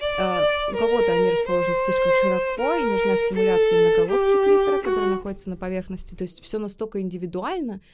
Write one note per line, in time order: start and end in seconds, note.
0.00 0.73 D5
0.73 1.45 A#4
1.45 2.57 C5
2.57 3.32 A#4
3.35 4.08 A4
4.08 4.83 G4
4.84 5.22 F#4